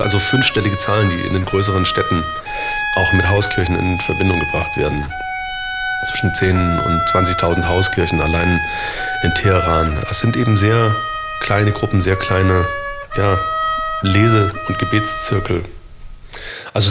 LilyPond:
\new Staff \with { instrumentName = "oboe" } { \time 4/4 \tempo 4 = 124 fis''4 cis''2 dis''4~ | dis''4 gis''2 fis''8 gis''8~ | gis''2~ gis''8 fis''4.~ | fis''4. e''2 fis''8~ |
fis''8 gis''2 fis''4 e''8~ | e''8 dis''2.~ dis''8~ | dis''4 cis''2 dis''4~ | dis''4 e''4 dis''2 | }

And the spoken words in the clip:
also fünfstellige Zahlen, die in den größeren Städten auch mit Hauskirchen in Verbindung gebracht werden. Zwischen 10.000 und 20.000 Hauskirchen allein in Teheran. Es sind eben sehr kleine Gruppen, sehr kleine ja, Lese- und Gebetszirkel. Also